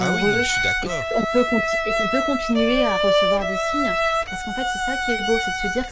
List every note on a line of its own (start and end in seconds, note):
0.00 0.85 F#5
0.88 2.55 E5
2.55 3.39 D5
3.40 4.25 E5
4.27 5.91 F#5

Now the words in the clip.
ah heureux, oui, je suis d'accord. Et qu'on peut, et qu'on peut continuer à recevoir des signes, parce qu'en fait, c'est ça qui est beau, c'est de se dire que